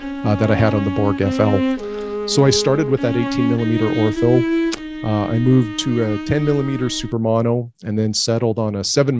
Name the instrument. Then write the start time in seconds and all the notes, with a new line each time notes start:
viola
0.00 C#4
1.21 C4
1.77 G#3
2.97 C#4
3.58 D#4
4.14 E4
4.75 D#4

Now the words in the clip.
uh, that I had on the Borg FL. So I started with that 18 millimeter ortho. Uh, I moved to a 10 millimeter super mono and then settled on a 7